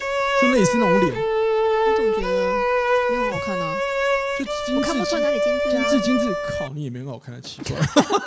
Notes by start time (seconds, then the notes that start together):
0.00 C#5
0.55 B4
1.14 A4
2.22 B4
3.31 C#5
4.45 D5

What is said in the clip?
是类似那种脸。我怎么觉得没有很好看呢？就精致，我看不出来哪里精致啊。精致，精致，靠，你也没很好看的，奇怪。